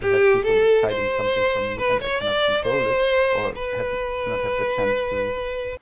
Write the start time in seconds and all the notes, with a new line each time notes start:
0.02 G4
0.43 A4
0.88 C5
1.77 B4
2.00 C#5
2.21 D5
2.63 C5
3.55 B4